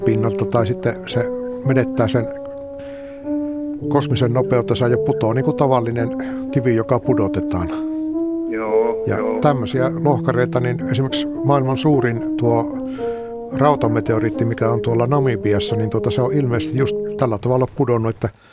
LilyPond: \new Staff \with { instrumentName = "tuba" } { \time 4/4 \tempo 4 = 111 g4 fis4 b4 c'4 | cis'2 d'4 d4 | g4 a4 b4 c'4 | cis'4 d'4 dis'4 e'4 |
a4 b4 e2 | c'8 d'8 e'8 c'8 f'8 dis'8 d'8 c'8 | ais4 c'8 d'8 dis'8 c'8 gis8 f8 | g8 gis8 ais8 gis8 g8 dis8 gis4 | }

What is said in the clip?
pinnalta tai sitten se menettää sen kosmisen nopeutta saa jo putoa niin kuin tavallinen kivi, joka pudotetaan. Joo, ja joo. tämmöisiä lohkareita, niin esimerkiksi maailman suurin tuo rautameteoriitti, mikä on tuolla Namibiassa, niin tuota, se on ilmeisesti just tällä tavalla pudonnut, että